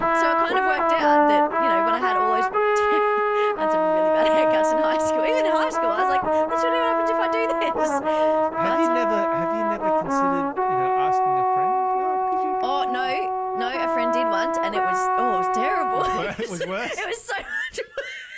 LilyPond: \new Staff \with { instrumentName = "trombone" } { \time 4/4 \tempo 4 = 118 e'4 fis'8 e'8 d'4 e'4 | fis'4 gis'2 dis'4~ | dis'2.~ dis'16 e'8 fis'16~ | fis'16 dis'8 e'2~ e'8 dis'16 cis'16 dis'16~ |
dis'8. e'2~ e'8 dis'8 cis'16~ | cis'8. fis'2.~ fis'16~ | fis'2. e'4~ | e'4 fis'2. | }